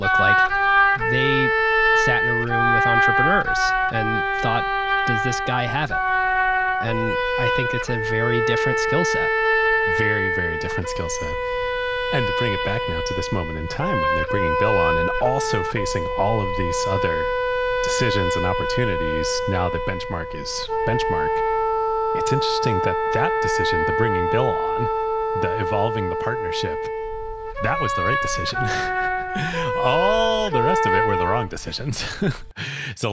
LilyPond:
\new Staff \with { instrumentName = "oboe" } { \time 4/4 \tempo 4 = 61 fis'8 g'8 a'4. g'4 fis'8 | g'2 fis'4 b'4 | a'2. b'4~ | b'2 c''8 b'4 a'8 |
b'1~ | b'4 a'2.~ | a'1 | cis''4 fis'4 b'4 a'4 | }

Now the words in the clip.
look like. They sat in a room with entrepreneurs and thought, does this guy have it? And I think it's a very different skill set. Very, very different skill set. And to bring it back now to this moment in time when they're bringing Bill on and also facing all of these other decisions and opportunities now that benchmark is benchmark it's interesting that that decision the bringing bill on the evolving the partnership that was the right decision. All the rest of it were the wrong decisions. So